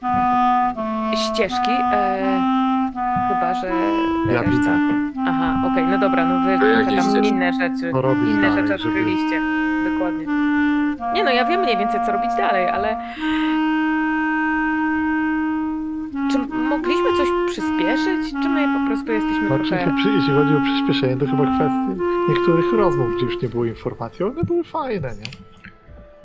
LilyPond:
\new Staff \with { instrumentName = "clarinet" } { \time 4/4 \tempo 4 = 82 b4 a4 b4 c'4 | b4 e'4 d'4 c'4~ | c'2. d'4 | dis'2 d'4 ais4~ |
ais2 dis'2~ | dis'2 cis'8 dis'8 f'4 | dis'4 cis'4 dis'4 cis'4~ | cis'4 c'4 f'2 | }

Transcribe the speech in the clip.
ścieżki. E, chyba, że. Ja reszta. widzę. Aha, okej, no dobra, no wy trochę tam inne rzeczy. Inne dalej, rzeczy żeby... odkryliście. Dokładnie. Nie no, ja wiem mniej więcej, co robić dalej, ale. Czy mogliśmy coś przyspieszyć? Czy my po prostu jesteśmy Znaczy, trochę. przy- jeśli chodzi o przyspieszenie, to chyba kwestia niektórych rozmów, gdzie już nie było informacji. One były fajne, nie?